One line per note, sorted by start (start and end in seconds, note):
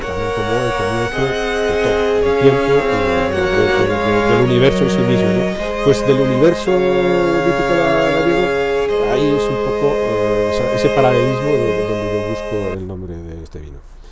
0.00 1.12 A#3
0.00 1.11 A#4
0.00 1.11 C#5
0.00 2.23 F#5
1.11 2.23 C4
1.11 3.33 G#4
1.11 2.21 D#5
2.21 2.79 C#4
2.21 5.54 C#5
2.21 3.31 F5
2.79 3.31 C4
3.31 3.87 A#3
3.31 3.89 F#4
3.31 3.87 F#5
3.88 4.43 G#3
3.88 4.43 G#4
3.88 4.44 F5
4.43 5.54 F#3
4.43 5.54 A#4
4.43 6.65 D#5
5.57 6.66 G#3
5.57 12.75 G#4
5.57 6.67 C5
6.65 8.88 C#3
6.65 8.88 C#5
6.65 8.87 F5
8.88 12.75 G#3
8.88 12.75 C5
8.88 12.75 D#5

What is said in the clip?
También como el comienzo de todo, del tiempo y del universo en sí mismo. ¿no? Pues del universo vitícola gallego, ahí es un poco eh, ese paralelismo donde yo busco el nombre de este vino.